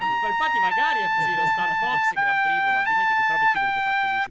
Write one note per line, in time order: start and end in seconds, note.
0.00 0.70 A#5
0.70 2.13 A5
2.15 2.85 G5
2.85 3.55 A5
3.55 4.26 G5